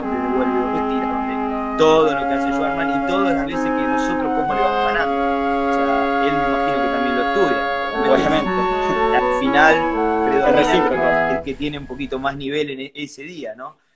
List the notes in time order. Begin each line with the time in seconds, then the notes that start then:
0.00 G#3 C4 G#4
1.48 D#5
2.00 C#4 F5
2.47 C#3
3.00 C#4
3.48 C4 D#4 G#5
4.21 F#5
4.48 G#3 G#4 C5
4.94 C#4 C#5 F5
7.91 A3 C#4 F#5
8.21 G#3
8.43 F#3 F#4 A5
8.69 G#3
8.93 A3
9.18 B3
9.41 C#4 E4 G#5
9.66 B3
9.91 A3 F#5
10.42 B3 D#4 B4
10.65 A4
10.91 E3 B3 G#4 E5